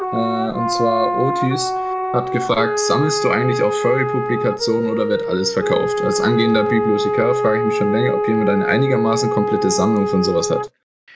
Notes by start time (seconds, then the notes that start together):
0.00 F#4
0.51 F4
1.49 F#4
2.55 G#4
4.58 A#4
5.58 G#4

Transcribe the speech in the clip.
Äh, und zwar Otis hat gefragt, sammelst du eigentlich auch Furry-Publikationen oder wird alles verkauft? Als angehender Bibliothekar frage ich mich schon länger, ob jemand eine einigermaßen komplette Sammlung von sowas hat.